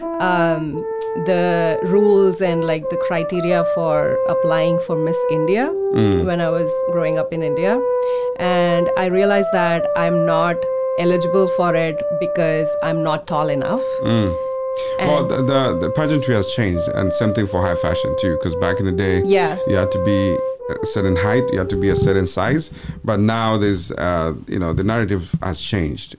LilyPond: \new Staff \with { instrumentName = "horn" } { \time 4/4 \tempo 4 = 86 e'4 a'2~ a'8 b'8 | c''8 d''16 e''16 d''8 c''4. b'4 | g'4 c''4. b'4. | c''4 e''4 d''4 c''4~ |
c''4 d''2 c''4~ | c''1 | d''4 c''4. b'8 g'4 | c''4. b'16 a'16 b'4 g'4 | }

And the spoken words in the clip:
um, the rules and like the criteria for applying for Miss India when I was growing up in India. And I realized that I'm not eligible for it because I'm not tall enough. Mm. well, the, the the pageantry has changed, and same thing for high fashion too. Because back in the day, Yeah. you had to be a certain height, you have to be a certain size, but now there's, uh, you know, the narrative has changed.